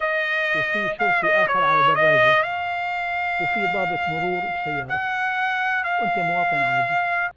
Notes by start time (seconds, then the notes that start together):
0.00 D#5
0.98 F5
1.22 D#5
1.47 C#5
1.95 D#5
2.43 F5
4.88 F#5
5.84 F5